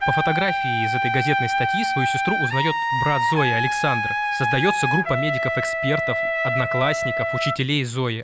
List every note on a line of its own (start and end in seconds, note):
0.00 2.50 G5
2.50 3.35 A#5
3.35 5.04 G#5
5.05 7.59 E5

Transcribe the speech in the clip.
По фотографии из этой газетной статьи свою сестру узнает брат Зои Александр. Создается группа медиков-экспертов, одноклассников, учителей Зои.